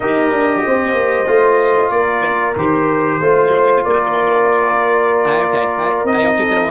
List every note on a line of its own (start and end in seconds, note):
0.00 0.31 D#4
0.00 1.26 G4
0.00 0.61 A#4
0.00 1.90 D#5
0.31 0.63 D4
0.65 0.93 C4
0.65 1.93 C5
0.93 1.25 A#3
1.26 1.90 A3
1.26 2.54 F4
1.90 2.54 A#3
1.90 3.20 A#4
1.90 2.54 D5
2.56 3.19 D#3
2.56 3.21 G4
2.56 3.84 C5
3.20 3.84 A3
3.20 6.07 F4
3.20 3.85 C5
3.84 6.04 A#3
3.84 6.39 A#4
3.84 6.06 D5
6.04 6.67 C4
6.04 6.69 D#4
6.04 6.69 D#5
6.39 6.69 A4